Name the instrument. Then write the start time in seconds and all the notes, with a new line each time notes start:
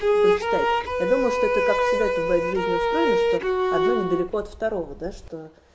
violin
0.00 G#4
0.41 A#4
0.85 B4
2.54 A#4
3.42 F#4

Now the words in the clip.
прочитает. Я думаю, что это, как всегда это бывает в жизни устроено, что одно недалеко от второго, да, что